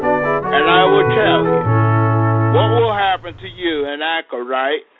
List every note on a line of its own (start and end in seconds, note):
0.00 0.41 B3
0.00 0.20 D4
0.00 0.22 F#4
0.00 0.42 D5
0.23 0.42 E4
0.23 0.43 G#4
0.41 0.61 F#3
0.41 1.23 F#4
0.41 1.23 A4
0.41 0.84 C#5
0.66 0.83 E3
0.83 1.03 D3
0.83 1.44 B4
1.05 1.21 B2
1.21 1.62 E3
1.21 1.43 E4
1.21 1.63 G#4
1.43 1.64 B3
1.43 2.85 A4
1.64 2.85 A2
1.64 2.85 C#4
1.64 2.87 E4